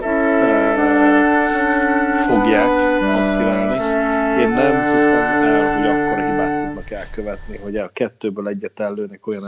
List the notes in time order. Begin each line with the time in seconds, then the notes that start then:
0.00 C#4 E4 A4 E5
0.75 D4 F#5
1.52 C#4
2.26 B3 B4
3.00 G3 E5
3.75 A3 C#4 A4
4.48 D3 F#5
4.54 D4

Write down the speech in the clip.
uh, fogják aktiválni. Én nem hiszem el, hogy akkora hibát tudnak elkövetni, hogy a kettőből egyet ellőnek olyan